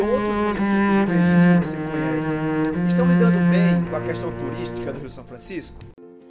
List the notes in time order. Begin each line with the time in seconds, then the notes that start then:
0.00 G#3
0.58 G3
1.07 F3
1.64 D#3
2.74 F3
3.84 A#2